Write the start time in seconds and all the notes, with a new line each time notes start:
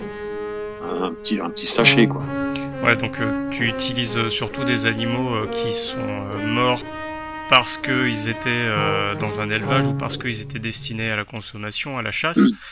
0.00 G#3
1.79 C#3
2.26 C#4
2.71 C4
3.14 C#4
3.65 C4
4.07 G#3
4.51 C#4
4.96 C4
5.45 A#3
5.86 C4
6.35 D4
6.81 D#4
7.83 D4
8.29 D#4
8.75 D#3
9.18 G#3
9.64 C#3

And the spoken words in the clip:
un petit, un petit sachet, quoi. Ouais, donc tu utilises surtout des animaux qui sont morts parce qu'ils étaient dans un élevage ou parce qu'ils étaient destinés à la consommation, à la chasse.